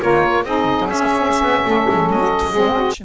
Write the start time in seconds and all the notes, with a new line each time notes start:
0.00 A#3 F4 A#4 C#5
0.44 C4 D#4 G#4 D#5
0.88 C#4 E5
1.42 B3
1.65 A3 A4
1.89 G#3
2.09 F#3 D#5
2.51 G#3 C4 G#4
2.73 F#4